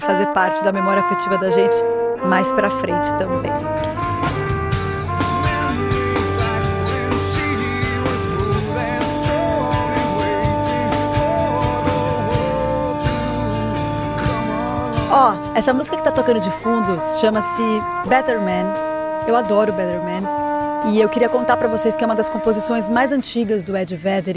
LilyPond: \new Staff \with { instrumentName = "trombone" } { \time 4/4 \tempo 4 = 83 d'8 dis'8 f'4 ais4 c'4 | d'8 c'16 d'16 dis'8 f'8 g'4 f'4 | g'1 | d'1~ |
d'1~ | d'2 dis'4 f'8 dis'8 | f'4 dis'2. | d'4 dis'2. | }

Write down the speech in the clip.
fazer parte da memória afetiva da gente mais pra frente também. Ó, oh, essa música que tá tocando de fundo chama-se Better Man. Eu adoro Better Man. E eu queria contar para vocês que é uma das composições mais antigas do Ed Vedder